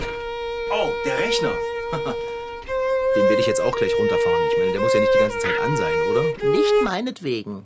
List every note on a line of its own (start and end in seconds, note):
0.00 2.64 A#4
2.67 3.72 C5
3.72 4.76 A#4
4.76 5.29 C5
5.29 6.35 A#4
6.40 6.89 G#4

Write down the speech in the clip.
Oh, der Rechner. Den werde ich jetzt auch gleich runterfahren. Ich meine, der muss ja nicht die ganze Zeit an sein, oder? Nicht meinetwegen.